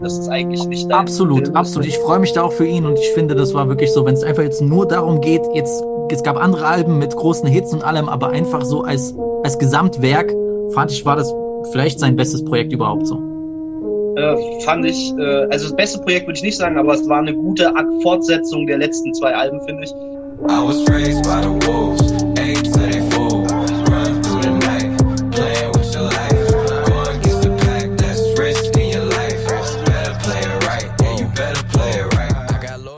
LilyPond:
\new Staff \with { instrumentName = "tuba" } { \time 4/4 \tempo 4 = 64 f2 ais4 a8 g8 | a4 ais2.~ | ais8. b4 ais4 gis4 ais16~ | ais8. dis4 dis'4 gis8 ais8 c'16~ |
c'16 gis8 cis'4 dis'4 e'4~ e'16~ | e'8. cis'4 d'2~ d'16~ | d'2 c'4 ais4 | a4 g4 a2 | }